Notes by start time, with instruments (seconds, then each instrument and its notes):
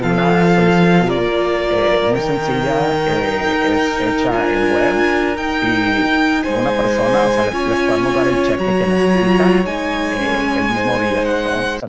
0.00 cello F3, viola F4, violin A4 F5
1.07 cello A#3, violin A#4 D5
2.15 cello D#3, viola D#4, violin G5
3.24 cello D#4
4.28 viola F4, violin G#5
4.35 cello D4
5.36 cello D#4, viola D#4, violin G5
6.43 cello G#3, violin C5 G#5
7.52 cello C#4, viola F4, violin C#5
8.58 cello F#3, viola F#4, violin A#5
9.14 viola F4
9.65 cello G#3, viola D#4, violin G#5
10.18 viola C#4
10.75 viola D#4, violin C5
11.25 violin F#5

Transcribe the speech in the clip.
una solicitud muy sencilla, es hecha en web y una persona, o sea, les podemos dar el cheque que necesitan el mismo día, ¿no? O sea,